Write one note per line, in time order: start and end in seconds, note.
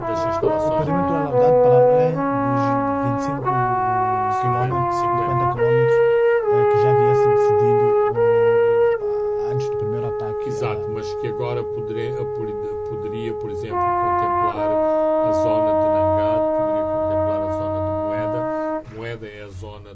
0.00 0.43 E4
0.45 0.85 D#4
0.85 1.28 C#4
1.28 2.13 B3
2.13 3.41 C#4
3.44 4.70 F#4
4.70 5.56 F4
5.58 6.42 A#4
6.42 8.14 G#4
8.14 8.99 A#4
8.99 13.69 G#4
13.69 14.55 F4
14.55 18.84 D#4